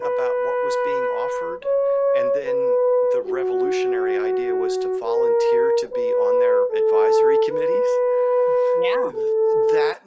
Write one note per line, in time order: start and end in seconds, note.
0.00 1.61 B4
1.61 2.43 C#5
2.44 3.24 B4
3.24 5.03 F#4
5.03 5.84 A#4
5.91 6.69 B4
6.69 7.50 A4
7.50 9.12 B4
9.13 9.93 A4